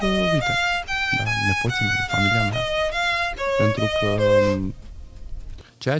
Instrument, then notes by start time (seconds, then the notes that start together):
violin
0.00 D#5
0.41 F5
0.87 G5
1.25 G#5
1.69 F#5
2.09 F5
2.52 D#5
2.91 F5
3.37 C#5
3.76 D#5
4.18 C5